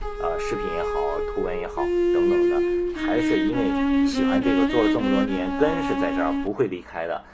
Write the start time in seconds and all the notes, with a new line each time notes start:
0.01 G#4
1.77 F4
2.95 D#4
3.53 C#4
4.13 C4
4.42 C#4
4.68 D#4
4.99 C4
5.28 C#4